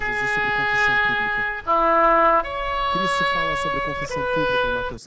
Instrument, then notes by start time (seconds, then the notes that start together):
oboe
0.00 G#4
1.66 E4
2.43 C#5
4.09 B4